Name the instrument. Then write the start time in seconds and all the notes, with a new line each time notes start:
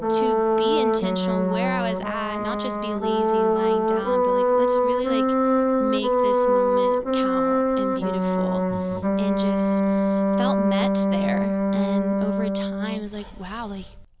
bassoon
0.00 A3
1.00 F#3
2.01 G#3
3.00 A3
4.04 B3
5.03 C4
6.01 B3
7.04 C4
8.00 F#3
9.01 G3